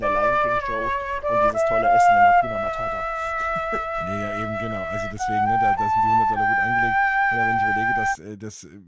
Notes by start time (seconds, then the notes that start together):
0.01 D5
0.60 C#5
1.22 D5
1.53 E5
1.83 F5
2.41 E5
5.17 F#5
5.45 G5
5.76 A5
6.35 G5